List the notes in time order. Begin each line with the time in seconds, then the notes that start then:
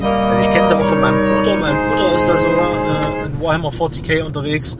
0.00 G3 A#3 A#4 D#5
0.80 D#4 C#5
1.64 G#3 G#4 C5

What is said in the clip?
Also ich kenne es ja auch von meinem Bruder. Mein Bruder ist da so äh, in Warhammer 40k unterwegs.